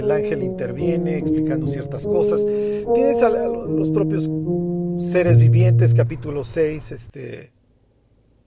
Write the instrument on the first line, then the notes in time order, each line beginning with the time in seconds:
tuba
0.00 G#3
0.38 F#3
0.79 F3
1.21 D#3
1.64 C#3
2.03 G#3
2.86 A#3
3.64 D#3
4.44 F3
5.27 A#2